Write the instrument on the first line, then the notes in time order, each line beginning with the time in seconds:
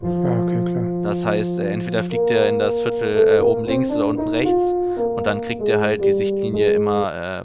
tuba
0.02 F3
2.10 A#3
3.13 A3
3.40 A#3
3.67 C4
3.89 D4
4.17 D#4
4.44 F4
4.96 A#3
5.59 G#3
6.00 G3
6.52 G#3